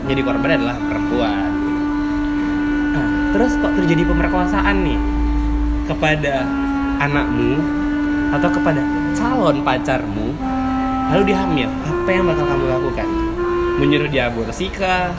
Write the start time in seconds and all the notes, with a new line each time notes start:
0.00 C#4
0.75 D4
6.31 C#4
7.06 D4
10.36 C4
11.87 F4
12.97 E4
13.34 F4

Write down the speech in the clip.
Jadi korban adalah perempuan. Ah, terus kok terjadi pemerkosaan nih? Kepada anakmu atau kepada calon pacarmu lalu dia hamil. Apa yang bakal kamu lakukan? Menyuruh dia aborsi kah?